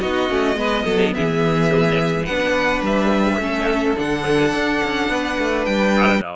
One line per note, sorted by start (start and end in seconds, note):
0.00 0.30 B3
0.00 0.28 D#4
0.00 0.57 F#4
0.00 1.13 D#5
0.28 0.56 A3
0.28 0.55 C#4
0.55 0.84 G#3
0.55 2.24 B3
0.55 0.83 B4
0.83 1.13 F#3
0.83 1.12 A4
1.14 2.28 E3
1.14 2.25 G#4
1.14 2.25 E5
2.25 2.81 B3
2.25 3.40 D4
2.25 3.39 B4
2.25 2.81 F#5
2.81 3.37 G3
2.81 3.98 E5
3.37 3.94 A3
3.37 3.96 C#4
3.37 5.12 A4
3.96 4.53 D3
3.96 6.21 D4
3.96 5.65 F#5
4.53 4.81 D4
4.83 5.08 C#4
5.08 5.37 B3
5.08 6.21 B4
5.38 5.66 A3
5.65 6.21 G3
5.65 6.21 G5